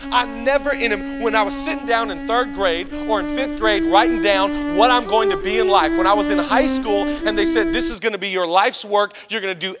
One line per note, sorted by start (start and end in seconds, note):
0.00 2.89 C#4
2.89 3.61 D4
3.61 4.32 E4
4.32 5.05 D4
5.05 5.41 G4
5.41 5.77 F#4
5.79 6.12 E4
6.12 6.47 D4
6.47 6.83 C4
6.86 7.20 D4
7.20 7.92 E4